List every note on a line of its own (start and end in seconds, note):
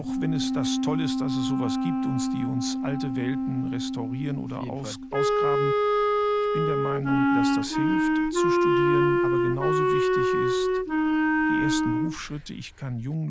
0.00 5.11 C4
5.11 7.01 G#4
7.01 7.65 C#4
7.69 8.32 D#4
8.32 9.57 F4
9.57 10.85 F#4
10.85 12.13 D#4